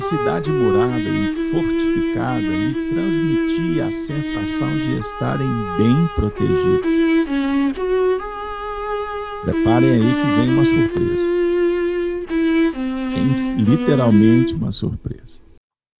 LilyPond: \new Staff \with { instrumentName = "viola" } { \time 4/4 \tempo 4 = 132 gis'4 fis'4 dis'4 e'4~ | e'4 dis'4 e'2~ | e'4 dis'2 gis'4~ | gis'2 fis'4 e'4 |
cis'4 fis'4 gis'2~ | gis'4 e'4 d'4 e'4 | f'2. e'4 | c'2 b4 e'4 | }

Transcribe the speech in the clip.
cidade morada e fortificada lhe transmitia a sensação de estarem bem protegidos. Preparem aí que vem uma surpresa. Em, literalmente uma surpresa.